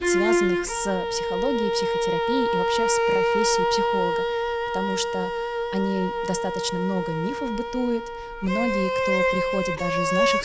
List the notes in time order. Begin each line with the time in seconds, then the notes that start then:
0.00 F4
0.68 A#4
8.46 C5
9.78 C#5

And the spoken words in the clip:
связанных с психологией, психотерапией и вообще с профессией психолога. Потому что о ней достаточно много мифов бытует. Многие, кто приходит даже из наших